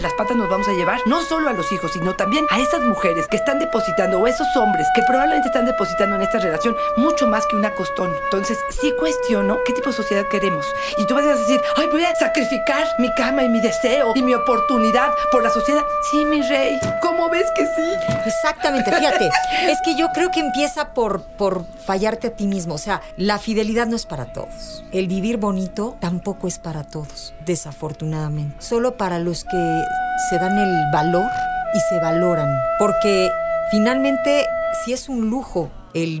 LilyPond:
\new Staff \with { instrumentName = "flute" } { \time 4/4 \tempo 4 = 55 b'4 cis''4 d''4 e''4 | fis''4 e''4 d''4 cis''4 | b'4 cis''4 d''4 e''4~ | e''4 d''2 e''4~ |
e''4 fis''2 e''4~ | e''1~ | e''2. fis''4~ | fis''4 e''2. | }